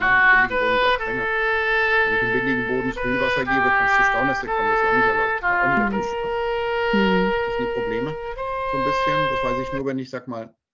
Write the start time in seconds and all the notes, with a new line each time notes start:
0.00 F#4
0.50 B4
0.98 A4
2.96 B4
3.45 G4
4.46 A4
5.41 F4
5.91 A#4
8.36 C5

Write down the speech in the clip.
Ne? Im bindigen Boden bleibt es länger. Wenn ich im bindigen Boden zu viel Wasser gebe, kann es zu Staunässe kommen. Das ist auch nicht erlaubt, äh, auch nicht mhm. erwünscht. Ne? Mhm. Das sind die Probleme so ein bisschen. Das weiß ich nur, wenn ich, sag mal,